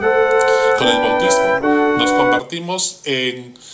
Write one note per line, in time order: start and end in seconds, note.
0.00 0.80 A3
0.00 0.82 A4
0.00 0.82 C5
0.00 0.80 F#5
0.81 1.20 B3
0.81 1.21 D4
0.81 1.60 B4
0.81 1.61 G5
1.20 1.60 C#4
1.20 1.61 E4
1.60 2.39 D4
1.60 2.39 F#4
1.60 2.00 A4
1.60 2.39 F#5
2.02 2.39 B4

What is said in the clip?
Con el bautismo nos convertimos en